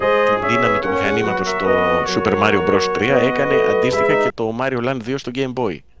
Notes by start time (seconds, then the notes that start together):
0.00 G#3 G#4 C5 D#5
0.40 C#4 C#5 E5
0.62 B3
0.82 A#3 C#4 F#5
1.04 G#3
1.21 F#3 F#4 B4
1.45 A#4 E5
1.62 B3 B4 D#5
2.04 F#3 A#4 C#5
3.07 B3 B4 D#5
3.48 A3
3.91 G#3 E4 E5
4.10 D#4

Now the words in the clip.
την δύναμη του μηχανήματος στο Super Mario Bros. 3 έκανε αντίστοιχα και το Mario Land 2 στο Game Boy.